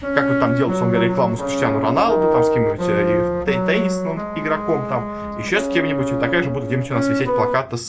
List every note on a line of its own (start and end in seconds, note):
0.02 0.67 C#4
0.67 1.36 F#3
1.37 2.06 C#3
2.06 2.75 D#3
2.77 3.45 F3
3.45 4.14 F#3
4.15 5.52 G#3
5.52 6.89 C#3
6.89 7.23 C#4
7.24 7.56 B3